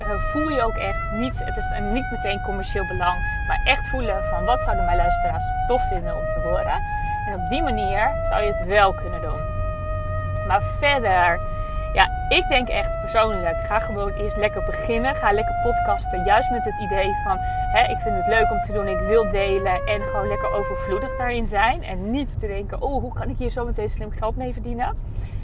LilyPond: \new Staff \with { instrumentName = "flute" } { \time 4/4 \tempo 4 = 90 dis''4 e''4 fis''2 | gis''2 dis''4 f''4 | fis''4 dis''4 gis''4 fis''4 | e''4 dis''2.~ |
dis''2 fis''4 e''4~ | e''4 dis''2 f''4 | fis''4 gis''4 fis''4 f''4 | dis''4 cis''4 c''2 | }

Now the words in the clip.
voel je ook echt niet, het is niet meteen commercieel belang, maar echt voelen van wat zouden mijn luisteraars tof vinden om te horen. En op die manier zou je het wel kunnen doen. Maar verder, ja, ik denk echt persoonlijk, ga gewoon eerst lekker beginnen. Ga lekker podcasten. Juist met het idee van, hè, ik vind het leuk om te doen, ik wil delen. En gewoon lekker overvloedig daarin zijn. En niet te denken, oh, hoe kan ik hier zo meteen slim geld mee verdienen?